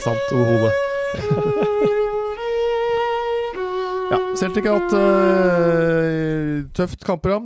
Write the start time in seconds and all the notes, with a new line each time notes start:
0.00 C#5
1.20 G#4
2.36 A#4
3.55 F#4
4.70 F4